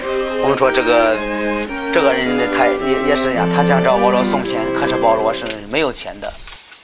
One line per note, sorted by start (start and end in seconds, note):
0.00 0.57 C4
0.00 0.29 G4
0.00 0.55 C5
0.00 0.60 D#5
0.29 0.56 G#4
0.57 1.12 D#4
0.57 0.82 G4
0.57 1.10 A#4
0.57 1.12 G5
0.82 1.10 F4
1.10 1.68 G#3
1.10 1.67 D#4
1.10 1.65 C5
1.10 1.67 G#5
1.67 2.23 A#3
1.67 2.22 C#4
1.67 2.23 A#4
1.67 2.22 G5
2.23 2.79 B3
2.23 2.80 D4
2.23 2.49 G#4
2.23 2.78 F5
2.49 3.31 G4
2.80 3.90 C4
2.80 3.35 C4
2.80 3.34 E5
3.34 3.87 F3
3.34 3.90 A4
3.34 4.44 D5
3.87 4.42 G3
3.87 4.42 B3
3.87 4.18 G4
4.19 4.43 F4
4.42 5.52 C3
4.42 5.52 G3
4.42 5.53 E4
4.42 5.56 C5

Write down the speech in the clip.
我们说这个这个人呢，他也也是一样，他想找保罗送钱，可是保罗是没有钱的。